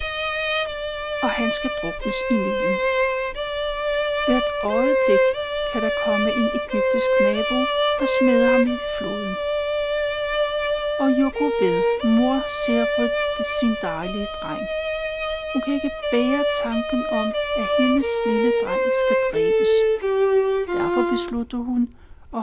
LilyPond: \new Staff \with { instrumentName = "violin" } { \time 4/4 \tempo 4 = 90 dis''4 d''2 c''4~ | c''4 d''2 c''4 | d''2 c''4 d''4 | c''4 d''2.~ |
d''4 ais'4 d''2~ | d''4 dis''2. | d''4 dis''4 d''4 ais'4 | c''4 a'4 g'4 f'4 | }